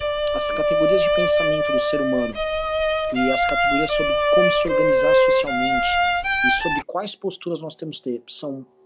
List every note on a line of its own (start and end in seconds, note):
0.00 2.32 D5
2.34 3.12 D#5
3.15 3.88 F5
3.88 4.66 D5
4.68 5.45 C5
5.46 6.23 F5
6.23 6.60 G5
6.60 6.80 A5